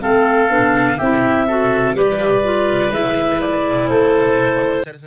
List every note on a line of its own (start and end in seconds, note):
0.00 0.49 A3
0.00 0.48 C4
0.00 0.97 A4
0.00 0.98 F5
0.49 0.97 B3
0.49 0.97 D4
0.97 1.95 C4
0.97 1.48 E4
0.97 1.45 G4
0.97 1.94 E5
1.47 1.93 F#4
1.47 1.95 A4
1.93 2.90 G3
1.93 2.42 G4
1.93 3.89 B4
1.93 2.93 D5
2.43 2.92 F4
2.90 3.87 G#3
2.90 4.84 E4
2.90 3.41 E5
3.41 3.88 D5
3.88 4.84 A3
3.88 4.84 A4
3.88 4.84 C5